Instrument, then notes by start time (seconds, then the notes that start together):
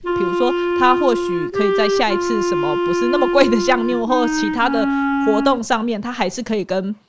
clarinet
0.03 F4
1.52 G4
2.06 F4
4.06 D#4
4.60 C#4